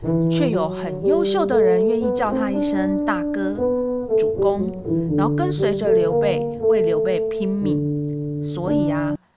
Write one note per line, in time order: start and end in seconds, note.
0.03 0.51 E3
0.51 1.02 F#3
1.02 1.50 G3
1.50 2.01 A3
2.01 2.26 B3
2.30 2.53 C4
2.53 3.54 D4
3.58 4.08 B3
4.08 4.34 A3
4.37 4.58 G3
4.58 4.83 F#3
4.87 5.08 E3
5.08 5.57 D3
5.57 5.83 G3
5.85 6.10 A3
6.10 6.60 A#3
6.60 7.61 A3
7.61 8.63 D3
8.66 9.15 D4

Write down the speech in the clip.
却有很优秀的人愿意叫他一声大哥、主公，然后跟随着刘备，为刘备拼命。所以啊，